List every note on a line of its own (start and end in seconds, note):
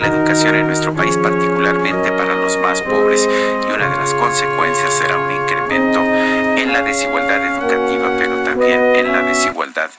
0.00 0.95 D#3
0.00 0.94 D#4
0.00 0.94 F#4
0.00 0.94 A#4
0.94 1.89 F3
0.94 2.84 C#4
0.94 1.90 G#4
0.94 1.90 C#5
1.89 2.85 F#3
1.89 2.85 A#4
1.89 3.80 D#5
2.84 3.80 G#3
2.84 3.79 C4
2.84 7.64 G#4
3.80 5.70 C#3
3.80 5.69 F4
3.80 5.70 C#5
5.69 6.65 C4
5.69 6.64 D#4
5.69 6.66 D#5
6.65 7.61 C#4
6.65 8.56 C#4
6.65 7.60 F5
7.60 8.54 A#3
7.60 9.53 F#4
7.60 8.55 F#5
8.54 9.49 B3
8.54 9.04 B3
8.54 9.04 D#5
9.04 9.53 C#4
9.04 9.51 E5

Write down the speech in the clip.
la educación en nuestro país, particularmente para los más pobres. Y una de las consecuencias será un incremento en la desigualdad educativa, pero también en la desigualdad